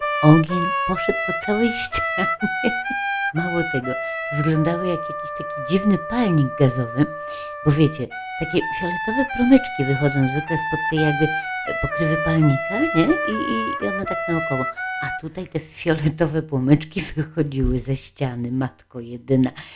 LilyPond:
\new Staff \with { instrumentName = "trumpet" } { \time 4/4 \tempo 4 = 126 d''4 cis''4 e''4 fis''4 | e''4 fis''4 g''4 fis''4 | e''4. d''2~ d''8~ | d''1~ |
d''4 fis''4 a''4. g''8 | fis''4. g''8 a''4 g''4 | fis''8 e''8 d''4 e''4. d''8 | cis''4 d''8 e''4. fis''4 | }